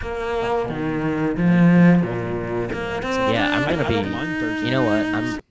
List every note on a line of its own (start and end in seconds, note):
0.01 0.69 A#3
0.69 1.36 D#3
1.37 2.02 F3
2.02 2.69 A#2
2.72 3.02 A#3
3.02 3.36 C4
3.36 3.69 D4
3.71 4.04 A#3
4.04 5.38 D#4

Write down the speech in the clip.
a home night Big 12 game. I don't feel like so. Yeah, I'm gonna I be. don't mind Thursday You know what? I'm games.